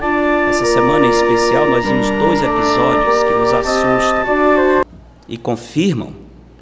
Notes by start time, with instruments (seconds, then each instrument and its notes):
0.00 bassoon D4, viola F4, flute D5, clarinet A5
0.61 bassoon A#3, clarinet A#5
1.81 bassoon G3, viola D4, flute A#4
2.43 bassoon A3, flute D5
3.04 bassoon A#3, viola G4
3.63 bassoon C4, flute D#5, clarinet A5
4.24 bassoon D4, viola F#4, flute D5
4.56 flute C5